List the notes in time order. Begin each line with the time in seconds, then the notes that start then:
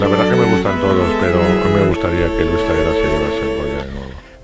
0.00 F#3 D4 A4 D5
0.32 C#4 F#5
0.64 G#3 B3 B4 E5
0.99 A4
1.28 F#3 E4 G#4
1.63 E3
1.92 A3 A4 C#5